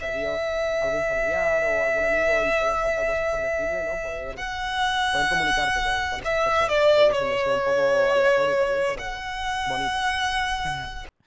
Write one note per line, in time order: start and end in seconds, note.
0.00 4.36 E5
4.36 6.21 F#5
6.24 6.68 E5
6.68 7.12 D5
7.12 8.97 C#5
8.98 11.06 F#5